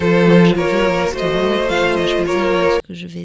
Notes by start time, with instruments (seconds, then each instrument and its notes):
0.00 cello F3, viola F4, violin A4 C5
0.56 cello A#3, violin A#4 C#5
1.10 cello A3, viola F#4, violin C5
1.17 violin D#5
1.68 viola F4, violin F5
1.96 violin D#5
2.25 cello A#3, violin A#4 C#5